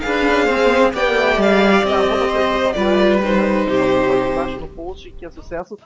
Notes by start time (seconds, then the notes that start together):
0.00 D4 G#4 B4 F5
0.45 C4 C5
0.93 B3 G4 D5 G5
1.37 G3 F5
1.83 C4 D#5
2.27 C5
2.72 G3 F4 B4 D5
3.22 D#4 C5
3.66 C3 G4